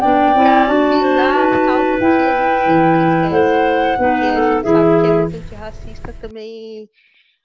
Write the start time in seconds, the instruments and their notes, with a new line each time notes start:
0.00 tuba B3, clarinet D4 D5, flute G5
0.34 tuba C4, clarinet E4
0.66 tuba D4, clarinet F#4, flute A5
1.00 clarinet C5
1.33 tuba D#4, clarinet B4
2.00 tuba E4, clarinet E4, flute G5
2.66 tuba E3
3.29 tuba A3, clarinet C5, flute F#5
3.98 tuba B3, clarinet D#4 B4
4.34 clarinet A4
4.62 tuba E3, clarinet E4 G#4, flute E5